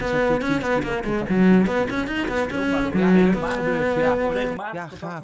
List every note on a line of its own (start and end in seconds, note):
0.00 0.41 B3
0.41 0.61 C#4
0.61 0.82 B3
0.82 1.03 A#3
1.04 1.25 G#3
1.29 1.66 F#3
1.66 1.87 B3
1.90 2.07 C#4
2.07 2.28 D#4
2.28 2.49 B3
2.50 2.92 C#4
2.93 3.33 F#3
3.33 4.57 B3